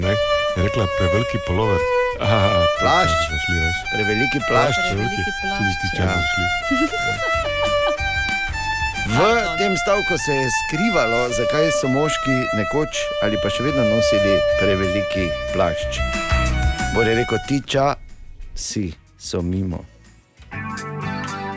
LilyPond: \new Staff \with { instrumentName = "violin" } { \time 4/4 \tempo 4 = 109 d''4 cis''2 b'4 | d''4 e''4 fis''4 g''4 | e''8 f''8 g''2 f''4 | e''8 f''8 e''8 d''4 g''4 a''8~ |
a''16 g''16 f''4. g''8 a''4 f''8~ | f''8 d''4 e''2 d''8~ | d''1~ | d''4 e''4 fis''2 | }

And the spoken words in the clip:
Ne? Je rekla preveliki polover. Aha, Plašč. Zašli, veš. Preveliki plašč. Preveliki Tudi ti plašč, čas ja. zašli. V tem stavku se je skrivalo, zakaj so moški nekoč ali pa še vedno nosili preveliki plašč. Bo je rekel, tiča si, so mimo.